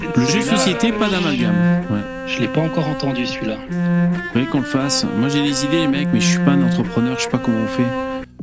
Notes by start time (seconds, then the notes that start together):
0.01 A#3
0.46 C4
0.69 A#3
0.89 G#3
1.15 G3
1.38 F3
1.83 C4
3.68 F3
4.16 F4
4.34 E4
4.59 D4
4.80 C4
5.02 A#3
5.49 C4
5.93 F3
6.86 A#3
7.31 C4